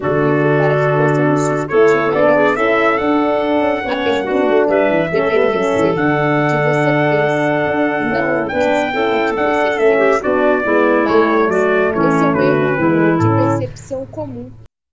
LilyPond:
<<
  \new Staff \with { instrumentName = "trumpet" } { \time 4/4 \tempo 4 = 141 a'1 | cis''4 d''4 e''4 fis''4~ | fis''2. e''4~ | e''2 fis''2~ |
fis''1 | g''2 fis''4 e''4 | d''2 cis''4 d''4 | cis''4 b'2 a'4 | }
  \new Staff \with { instrumentName = "clarinet" } { \time 4/4 fis'1 | a'4. gis'8 a'2~ | a'4 cis''4 fis'4 b'4 | a'1~ |
a'1 | b'4 a'2~ a'8 g'8 | fis'4 e'2 fis'4 | cis'4 fis'4 e'2 | }
  \new Staff \with { instrumentName = "horn" } { \time 4/4 d'1 | e'4 d'4 e'4 d'4~ | d'4 cis'4 d'2 | cis'8 b8 cis'4 d'2~ |
d'2. e'4 | d'4 e'4 d'4 cis'4 | d'4 b4 a2~ | a2 gis4 cis'4 | }
  \new Staff \with { instrumentName = "tuba" } { \time 4/4 d1 | a4 b4 cis'4 d'4~ | d'8 cis'8 b8 ais8 b8 a8 g8 e8 | a8 g8 fis8 e8 d2~ |
d2 d'4 cis'4 | b4 cis'4 d'4 a4 | b4 gis4 a4 fis4 | e4 d4 e4 a,4 | }
>>